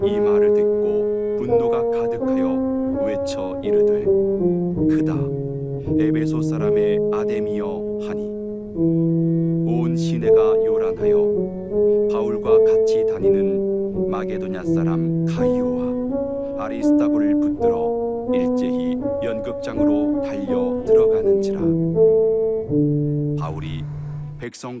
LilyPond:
\new Staff \with { instrumentName = "tuba" } { \time 4/4 \tempo 4 = 82 gis2 ais4 c'4 | cis'4 gis8 g8 f8 dis8 cis4 | dis4 gis2. | e2 a4 gis8 fis8 |
gis4 a4 g4 fis4 | e4 b4 cis'4 d'4 | ais4 b4 cis'4 d'8 cis'8 | b8 a8 g8 e8 a4 d4 | }